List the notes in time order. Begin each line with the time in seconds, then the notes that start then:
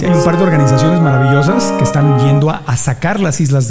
0.00 F3 F4 G#4 C5
0.48 C4 D#4 D#5
0.96 C#4 F5
1.45 G3 A#4 D#5
1.94 G#3 C4 G#4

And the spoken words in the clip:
Sí, hay un par de organizaciones maravillosas que están yendo a, a sacar las islas